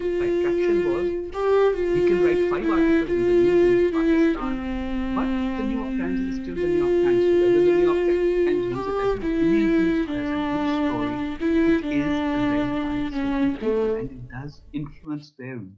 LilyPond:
\new Staff \with { instrumentName = "viola" } { \time 4/4 \tempo 4 = 137 f'2. g'4 | f'2 e'4 f'4~ | f'4 e'4 c'2~ | c'2. f'4~ |
f'1 | g'4 e'2 d'4~ | d'2 e'4 d'4~ | d'2 cis'4 a4 | }